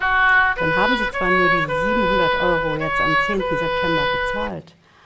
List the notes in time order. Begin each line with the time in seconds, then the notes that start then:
0.00 F#4
0.56 B4
1.12 C#5
1.68 B4
2.79 C#5
3.38 B4